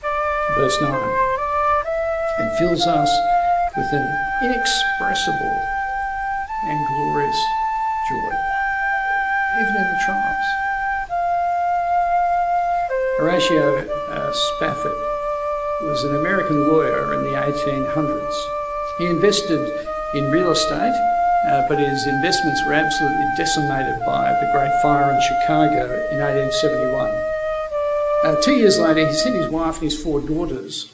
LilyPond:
\new Staff \with { instrumentName = "flute" } { \time 4/4 \tempo 4 = 65 d''4 c''8 d''8 e''4 f''4 | g''2. a''4~ | a''4 g''2. | f''2 c''4 d''4~ |
d''1~ | d''4. dis''4 f''4 g''8~ | g''2 f''2 | dis''2 d''4 dis''4 | }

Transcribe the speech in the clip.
verse 9, it fills us with an inexpressible and glorious joy, even in the trials. Horatio uh, Spafford was an American lawyer in the 1800s. He invested in real estate, uh, but his investments were absolutely decimated by the Great Fire in Chicago in 1871. Uh, two years later, he sent his wife and his four daughters